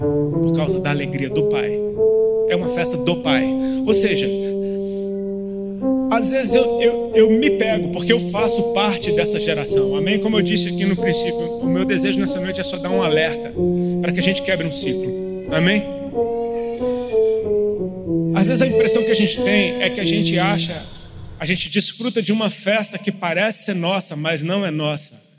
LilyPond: \new Staff \with { instrumentName = "tuba" } { \time 4/4 \tempo 4 = 93 d8 e8 fis4 gis4 a4 | b4 c'4 g2~ | g4 c'4 ais4 a8 g8 | f4 ais4 gis4 g4 |
f4 ais4 c'4 cis'4 | ais4 f4 cis'4 fis4 | cis'4 ais4 b8 a8 gis8 fis8 | e4 a4 b4 e4 | }